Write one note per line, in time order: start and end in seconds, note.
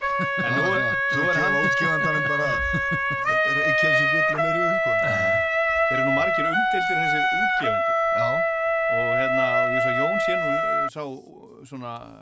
0.00 3.24 C#5
3.24 4.33 D#5
4.37 6.52 E5
6.52 7.61 F#5
7.63 10.89 E5